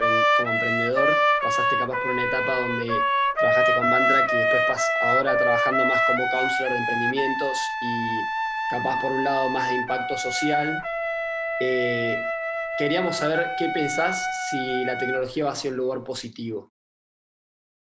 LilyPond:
\new Staff \with { instrumentName = "trumpet" } { \time 4/4 \tempo 4 = 126 d''4 e''4 d''4 cis''4 | b'2 cis''4 dis''4 | e''4 dis''4 e''4 d''4 | e''4 fis''4 gis''4 a''4~ |
a''1~ | a''8. fis''2 e''4~ e''16~ | e''1 | fis''1 | }